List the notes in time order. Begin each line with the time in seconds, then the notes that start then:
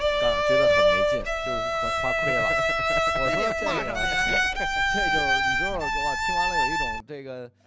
0.00 D5
1.25 E5
3.94 F#5
4.55 G5
5.80 A5